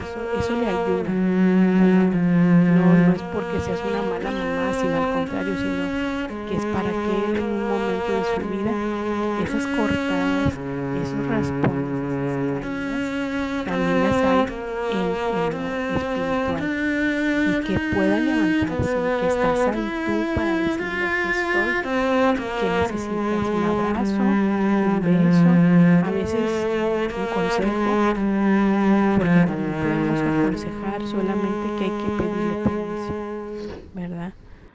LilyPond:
\new Staff \with { instrumentName = "cello" } { \time 4/4 \tempo 4 = 57 ais4 fis4 f4 ais4 | c'4 cis'4 gis4 ais4 | gis4 cis'4 cis2 | cis'4 c'8. ais4 c'4 d'16~ |
d'8. dis'4 b4 e'4 f'16~ | f'8. c'8 ais8 gis4 g4 f16~ | f8. a4 ais8 gis8 g4 f16 | dis4 gis2. | }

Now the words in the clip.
eso, eso le ayuda, ¿verdad? No, no es porque seas una mala mamá, sino al contrario, sino que es para que él en un momento de su vida, esas cortadas, esos raspones, esas caídas, también las hay en, en lo espiritual. Y que pueda levantarse y que estás ahí tú para decirle aquí estoy, que necesitas un abrazo, un beso, a veces un consejo, porque también podemos aconsejar solamente que hay que pedirle permiso, ¿verdad?